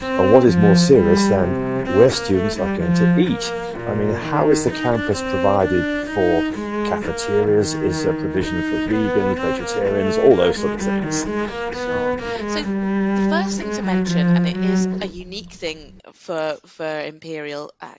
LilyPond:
\new Staff \with { instrumentName = "cello" } { \time 4/4 \tempo 4 = 128 c'4 f4 g4 c4 | c'8 ais8 a8 g8 f4 ais4 | ais,4 dis4 dis'8 d'8 c'4 | d'4 dis'4 gis4 ais4 |
dis2 dis'4 b4 | c'8 ais8 a4 ais8 gis8 g8 dis8 | gis8 ais8 b4 ais8 gis8 g4~ | g4 gis8 fis8 f4 fis4 | }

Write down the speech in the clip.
And what is more serious than where students are going to eat. I mean, how is the campus provided for cafeterias? Is there provision for vegans, vegetarians, all those sort of things? Sure. So the first thing to mention, and it is a unique thing for for Imperial uh,